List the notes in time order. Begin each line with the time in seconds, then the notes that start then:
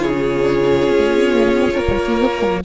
0.00 C#3 F4 G#4 C#5
0.88 C#4
1.73 A#3 A#4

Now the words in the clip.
buena gente, lindo, hermoso, precioso como